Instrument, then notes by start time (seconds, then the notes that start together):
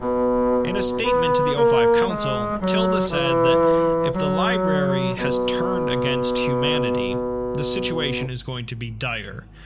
bassoon
0.00 B2
1.03 B3
1.56 A#3
2.07 G#3
2.60 F#3
3.09 E3
4.13 F#3
5.16 B2